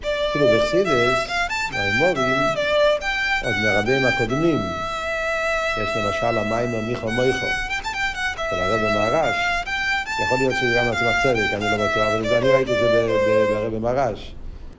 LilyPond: \new Staff \with { instrumentName = "violin" } { \time 4/4 \tempo 4 = 140 d''2 e''4 f''8 a''8 | g''4 e''4 d''4 g''4 | fis''4 g''4 e''2~ | e''1~ |
e''8 fis''4. g''16 a''16 g''8 fis''8 e''8~ | e''4. f''4 g''4 a''8~ | a''8 g''4 f''4 g''8 f''8 e''8~ | e''8 d''8 c''8 d''4 c''4. | }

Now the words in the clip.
אפילו בחסידס, בממורים, עוד מהרבים הקודמים, יש למשל המים מיכו מויכו של הרבי מהרש, יכול להיות שזה גם עצמך צדק, אני לא בטוח, אבל אני ראיתי את זה ברבי מהרש.